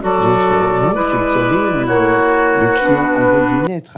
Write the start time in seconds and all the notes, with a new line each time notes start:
0.00 F#3 F#4 A4 D5
0.93 G#3 E4 B4
1.86 A#3 F#4 C#5
2.76 B3 D4 B4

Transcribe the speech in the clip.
d'autres euh, books qu'il y avait où euh, le client envoyait une lettre.